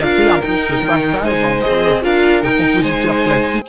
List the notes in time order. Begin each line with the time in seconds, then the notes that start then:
0.00 D4 F4 A#4 F5
0.41 D#4 G5
0.82 D#3
1.22 G#3 C5 G#5
1.60 G#4 D#5
1.67 C4
2.02 D4 F4 A#4 F5
2.42 D#4 G5
2.81 G#3 C5 G#5